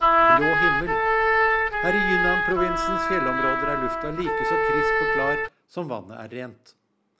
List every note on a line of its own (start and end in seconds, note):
0.00 0.40 E4
0.40 0.82 G#4
0.86 1.71 A4
1.71 2.54 G#4
2.54 4.23 E4
4.25 5.49 A4